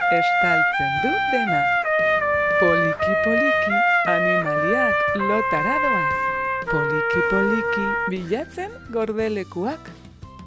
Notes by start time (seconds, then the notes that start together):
0.00 F5
0.73 G5
1.46 F5
1.84 D#5
2.20 D5
2.99 D#5
3.70 F5
4.05 D#5
4.44 D5
5.19 C5
6.66 A#4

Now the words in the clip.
estaltzen du dena. Poliki-poliki animaliak lotara doaz. Poliki-poliki bilatzen gordelekuak.